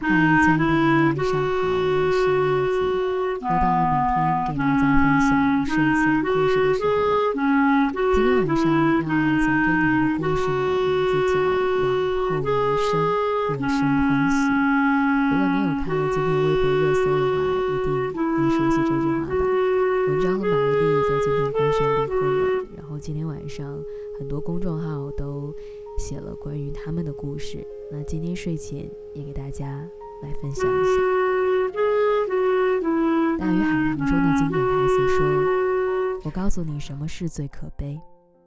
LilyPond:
\new Staff \with { instrumentName = "clarinet" } { \time 4/4 \tempo 4 = 53 dis'8 e'8 fis'2 b4 | cis'4 dis'8 fis'8 gis'8 cis'8 fis'8 e'8 | dis'4 fis'2 gis'4 | cis'2 fis'2 |
e'4 fis'4 gis'4 a'8 fis'8 | gis'1~ | gis'2. fis'4 | gis'8 fis'8 e'8 dis'8 cis'8 fis'4. | }